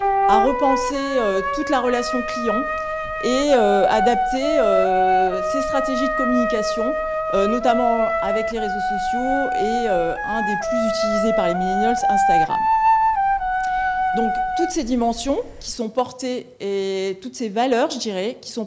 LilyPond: \new Staff \with { instrumentName = "flute" } { \time 4/4 \tempo 4 = 130 g'4 b'4 cis''2 | dis''2.~ dis''8 fis''8~ | fis''4. e''4 fis''4 dis''8~ | dis''1~ |
dis''8 e''2 fis''4.~ | fis''2 gis''4 e''4~ | e''4 fis''4 g''4 a''4~ | a''8 g''8 fis''2. | }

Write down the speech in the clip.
à repenser euh, toute la relation client et adapter ces stratégies de communication, notamment avec les réseaux sociaux et un des plus utilisés par les millennials, Instagram. Donc toutes ces dimensions qui sont portées et toutes ces valeurs, je dirais, qui sont